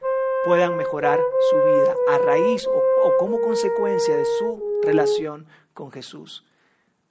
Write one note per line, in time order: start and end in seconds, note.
0.01 0.99 C5
1.00 1.31 B4
1.31 1.93 C5
1.93 2.58 B4
2.63 3.26 C5
3.26 4.57 A#4
4.57 5.22 G#4